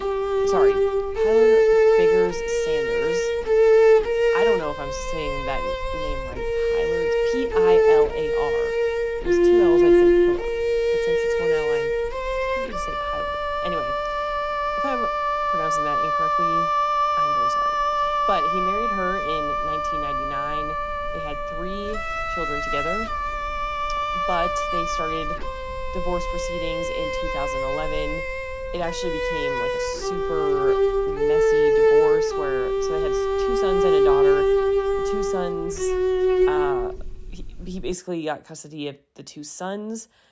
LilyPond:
\new Staff \with { instrumentName = "viola" } { \time 4/4 \tempo 4 = 52 g'4 a'4 ais'4 a'8 ais'8 | c''4. ais'4 a'8 ais'4 | f'4 ais'4. c''8 d''4~ | d''1~ |
d''2. e''4 | d''2 c''2~ | c''4 b'4 g'4 a'4 | g'2. fis'4 | }